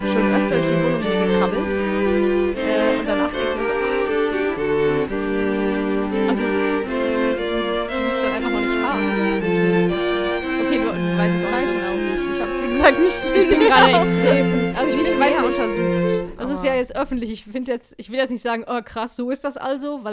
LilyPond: <<
  \new Staff \with { instrumentName = "violin" } { \time 4/4 \tempo 4 = 118 b'4 c''4 d''8 c''8 b'4~ | b'4 c''4 d''8 c''8 ais'4 | a'8 g'8 a'4 g'2 | a'8 ais'4 c''4 d''4 e''8~ |
e''8 f''4 g''4 a''4 g''8~ | g''4. gis''2~ gis''8~ | gis''4 g''2 f''4~ | f''4 c''4 cis''4 c''4 | }
  \new Staff \with { instrumentName = "violin" } { \time 4/4 g'2 a'4 g'4~ | g'4 c'4 d'8 fis'8 g'4~ | g'8 fis'16 e'16 fis'4 d'2~ | d'8 g'4 f'2 c''8~ |
c''8 f'4 ais'4 a'4 d''8~ | d''8 c''2.~ c''8 | cis''2 c''8 ais'8 a'4~ | a'4 c''4. ais'4 a'8 | }
  \new Staff \with { instrumentName = "viola" } { \time 4/4 d'4 e'4 d'4. dis'8 | f'4 dis'4 d'2~ | d'4. c'8 ais2 | c'8 d'4 c'4 ais4 c'8~ |
c'4. d'8 e'8 f'4.~ | f'8 e'4 f'2~ f'8~ | f'2 e'4 c'4~ | c'4 f'2. | }
  \new Staff \with { instrumentName = "cello" } { \time 4/4 g4 e4 fis4 g4~ | g4 a4 ais8 a8 ais8 c'8 | d'4 d4 g2~ | g4. a4 ais4.~ |
ais4 a8 g4 f4 ais8~ | ais8 c'4 f4 f'4 dis'8 | cis'8 c'8 ais4 c'4 f4~ | f4 a4 ais4 f4 | }
>>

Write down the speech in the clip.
schon öfter durch die Wohnung hier gekrabbelt. äh, und danach denke ich immer so, ach, meine Knie. Ja, krass. Also, die, die ist dann einfach noch nicht hart, oder wie muss ich mir das vorstellen? Okay, du, du weißt es auch weiß nicht so genau. ich nicht. Ich habe es, wie gesagt, nicht Ich bin gerade extrem. Also, ich nicht bin, weiß nicht. untersucht. Das ist ja jetzt öffentlich. Ich finde jetzt, ich will jetzt nicht sagen, oh krass, so ist das also, weil